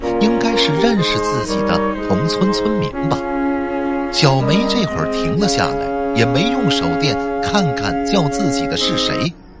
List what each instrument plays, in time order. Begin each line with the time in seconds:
0.00 bassoon A#2, viola C#4, horn F4, flute A#4
0.50 bassoon A#3
0.74 horn G4
0.95 bassoon G#3, viola D#4, horn G#4, flute C5
1.46 bassoon G3, horn A#4, flute C#5
1.94 bassoon G#3, horn G#4, flute C5
2.45 bassoon G#2
2.91 bassoon C#4, viola C#4, horn F4, flute G#4
4.37 bassoon G3, horn A#4, flute D#5
4.84 bassoon G#3, viola C4, horn G#4
5.37 bassoon C#3, viola C#4, flute F5
8.28 bassoon C#4
8.77 bassoon C4, viola D#4, flute D#5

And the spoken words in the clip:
应该是认识自己的同村村民吧。小梅这会儿停了下来，也没用手电看看叫自己的是谁，